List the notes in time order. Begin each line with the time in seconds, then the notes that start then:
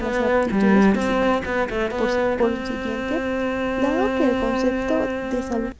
0.00 B3
0.51 G3
0.95 C4
1.45 B3
1.69 A3
1.90 B3
2.41 C4